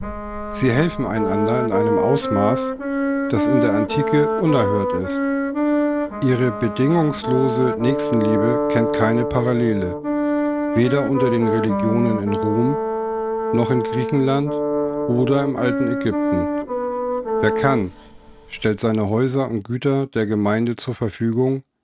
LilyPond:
\new Staff \with { instrumentName = "bassoon" } { \time 4/4 \tempo 4 = 108 gis2 a4 ais4 | c'4 cis'4 d'4 a4 | b4 cis'4 d'4 gis4~ | gis4 a4 d2~ |
d2 d'4. cis'8 | b8 a8 g4 a2~ | a2 d2 | cis'4 d'4 b4 a4 | }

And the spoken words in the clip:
Sie helfen einander in einem Ausmaß, das in der Antike unerhört ist. Ihre bedingungslose Nächstenliebe kennt keine Parallele, weder unter den Religionen in Rom, noch in Griechenland oder im alten Ägypten. Wer kann, stellt seine Häuser und Güter der Gemeinde zur Verfügung,